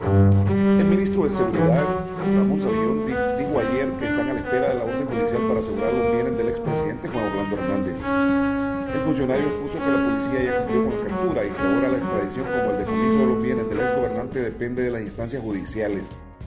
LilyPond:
\new Staff \with { instrumentName = "double bass" } { \time 4/4 \tempo 4 = 135 g,4 g2 fis8 e8 | fis4 g4 a4 b4 | c'4 d'4 b4 c'8 ais8 | a4 ais2 dis4 |
dis'4 c'4 cis'2 | c'4 gis4 cis'4. b8 | a8 gis8 fis4 cis'4 fis4 | b4 a2 b4 | }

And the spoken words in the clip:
El ministro de Seguridad, Ramón Savillón, dijo ayer que están a la espera de la orden judicial para asegurar los bienes del expresidente Juan Orlando Hernández. El funcionario expuso que la policía ya cumplió con la captura y que ahora la extradición como el decomiso de los bienes del exgobernante depende de las instancias judiciales.